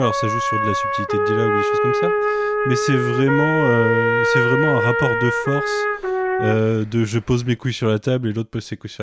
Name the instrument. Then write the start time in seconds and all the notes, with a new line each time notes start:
trumpet
0.00 C#5
1.09 G#4
3.27 A#4
5.45 G#4
6.03 F#4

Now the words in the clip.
Alors ça joue sur de la subtilité de dialogue ou des choses comme ça, mais c'est vraiment, euh, c'est vraiment un rapport de force. Euh, de je pose mes couilles sur la table et l'autre pose ses couilles sur